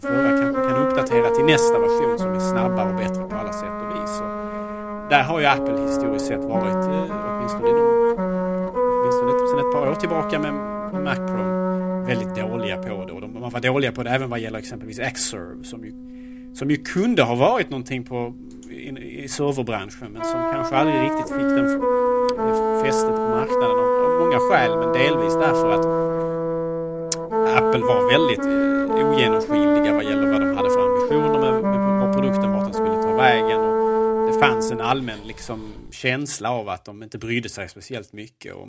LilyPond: \new Staff \with { instrumentName = "bassoon" } { \time 4/4 \tempo 4 = 55 cis'8 c'8 ais4 fis4 gis4~ | gis4 cis4 fis8 gis8 ais8 fis8 | b4 gis4 fis2 | b1~ |
b2~ b8 e'8 dis'8 cis'8 | b8 a4 b4 e4.~ | e4 a8 b8 cis'8 a8 d'8 cis'8 | b8 a8 g4 a2 | }